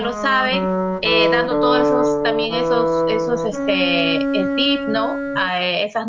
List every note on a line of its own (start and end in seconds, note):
0.00 0.50 G#3
0.50 1.00 F#3
1.03 1.48 E3
1.48 2.48 D3
2.49 3.49 E3
3.51 5.49 C#4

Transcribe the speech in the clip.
lo saben, eh, dando todos esos, también esos, esos este, tips, ¿no? esas